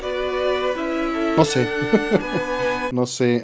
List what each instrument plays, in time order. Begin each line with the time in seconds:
0.00 cello B3, viola F#4, violin B4 D5
0.75 cello C#4, viola E4, violin E5
1.13 violin A4
1.45 viola D4, cello D4, violin F#5
2.19 cello B3, violin B4 G#5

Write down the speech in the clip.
no sé, no sé.